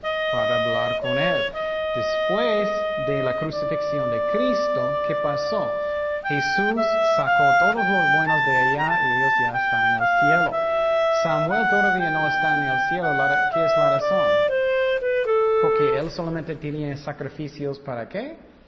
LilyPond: \new Staff \with { instrumentName = "clarinet" } { \time 4/4 \tempo 4 = 120 dis''2 cis''4 dis''4~ | dis''2. d''4~ | d''1~ | d''8 g''4 e''4 f''4 g''8~ |
g''8 a''4 ais''16 a''4~ a''16 g''4 | f''4 e''2 fis''4 | g''2 fis''4 e''4 | d''4 c''4 b'8 a'4. | }